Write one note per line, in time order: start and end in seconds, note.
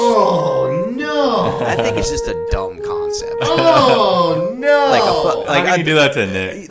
0.00 0.91 C5
0.95 2.76 A#4
2.76 3.19 G#4
3.19 3.64 A#4
3.65 4.56 C5
4.57 5.47 A#4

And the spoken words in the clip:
Oh no! I think it's just a dumb concept. Oh no! Like a fu- Like, like How can I- you do that to Nick?